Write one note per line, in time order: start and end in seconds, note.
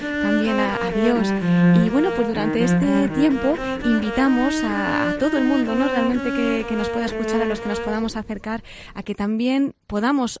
0.00 0.45 D4
0.45 0.69 C4
0.69 0.91 A#3
0.91 1.15 A3
1.17 1.41 G3
1.41 1.87 F3
1.87 2.35 A#3
2.36 2.59 D#3
2.59 2.83 F3
2.84 3.08 G3
3.08 3.31 D#3
3.31 3.55 A#3
3.56 3.80 C4
3.81 4.02 D4
4.02 4.25 A#3
4.25 4.72 D#4
4.72 5.19 D4
5.20 5.66 D#4
5.66 6.13 C4
6.14 6.59 C#4
6.59 7.07 A#3
7.10 7.55 A3
7.55 8.03 A#3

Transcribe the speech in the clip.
también a, a Dios. Y bueno, pues durante este tiempo invitamos a a todo el mundo, ¿no? Realmente que, nos pueda escuchar, a los que nos podamos acercar, a que también podamos